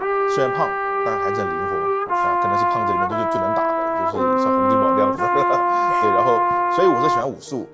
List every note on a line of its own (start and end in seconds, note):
0.00 2.07 G4
2.09 3.10 F4
3.10 4.13 E4
4.16 5.18 C4
5.18 7.25 F4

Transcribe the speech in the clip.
虽然胖，但还是很灵活啊，可能是胖子里面就是最能打的，就是像洪金宝这样子的。呵呵对，然后所以我是喜欢武术。